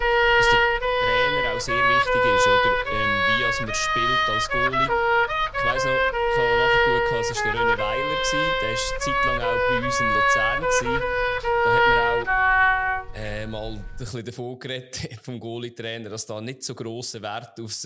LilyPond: \new Staff \with { instrumentName = "oboe" } { \time 4/4 \tempo 4 = 147 ais'2 b'2 | cis''4 b'2 cis''4~ | cis''4 dis''2 cis''8 e''8 | ais'4 dis''8 cis''8 c''4 ais'4~ |
ais'2 gis'8 ais'8 c''4~ | c''2 cis''4 b'4 | cis''2 b'8 ais'8 b'4 | ais'2 fis'2 | }